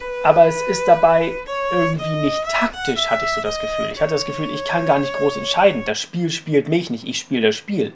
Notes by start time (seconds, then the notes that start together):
0.00 B4
1.46 C#5
1.99 D#5
2.44 E5
2.73 F#5
2.95 E5
3.43 D#5
3.95 C#5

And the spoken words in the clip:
aber es ist dabei irgendwie nicht taktisch, hatte ich so das Gefühl. Ich hatte das Gefühl, ich kann gar nicht groß entscheiden. Das Spiel spielt mich nicht, ich spiele das Spiel.